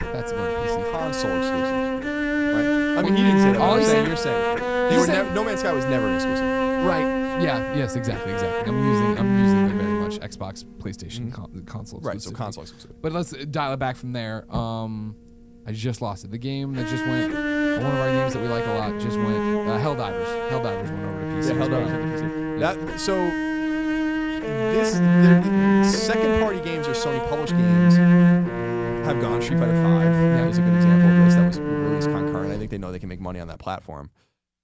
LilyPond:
\new Staff \with { instrumentName = "cello" } { \time 4/4 \tempo 4 = 59 ais4 c'4 d'4 g8 a8 | ais8 b8 c'2. | ais8 gis8 g8 gis8 ais2~ | ais1~ |
ais8 dis'8 d'8 c'8 ais8 gis4 ais8~ | ais8 dis2 dis'4. | a8 f8 g8 a8 ais4 f4 | ais,4 e4 f4 d4 | }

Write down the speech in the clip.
That's going to PC. Console exclusives. Right? I Well, mean, he didn't say that, but all I'm saying said- you're saying they were nev- saying- No Man's Sky was never an exclusive. Right. Yeah. Yes. Exactly. Exactly. I'm using. I'm using the very much Xbox, PlayStation con- console. Right. So console exclusive. But let's dial it back from there. Um, I just lost it. The game that just went. uh, One of our games that we like a lot just went. Uh, Helldivers. Helldivers went over to PC. Yeah, Helldivers well. went to PC. Yeah. That so this there second party games or Sony published games have gone. Street Fighter Five Yeah. is a good example of this. That was released concurrent. I think they know they can make money on that platform.